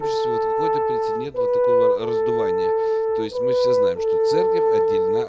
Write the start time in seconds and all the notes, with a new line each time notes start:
0.00 A4
1.34 B4
1.99 A4
3.31 B4
3.95 A4